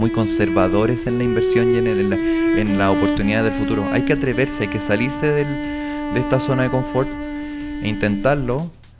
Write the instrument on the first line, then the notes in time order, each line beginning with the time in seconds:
viola
0.00 E4
1.05 F#4
2.11 E4
2.66 D4
3.20 C#4
4.31 D4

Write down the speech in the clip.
muy conservadores en la inversión y en, el- en la, en la oportunidad del futuro. Hay que atreverse, hay que salirse del- de esta zona de confort e intentarlo.